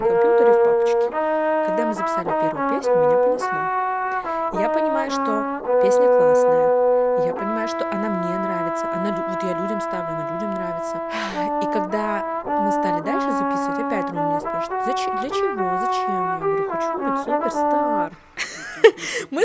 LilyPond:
\new Staff \with { instrumentName = "trombone" } { \time 4/4 \tempo 4 = 106 ais2 dis'4. e'8 | dis'8 cis'8 b4 fis'4. e'8 | dis'4 cis'4 b2~ | b4 e'2.~ |
e'1 | d'4 e'4 d'4 cis'4~ | cis'4 d'8 e'8 fis'4 g'8 fis'8~ | fis'4 g'8 e'8 cis'8 d'16 e'16 d'4 | }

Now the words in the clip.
компьютере в папочке. Когда мы записали первую песню, меня понесло. Я понимаю, что песня классная. Я понимаю, что она мне нравится. Она, вот я людям ставлю, она людям нравится. И когда мы стали дальше записывать, опять Рома меня спрашивает, «Зач- для чего, зачем? Я говорю, хочу быть суперстар. Мы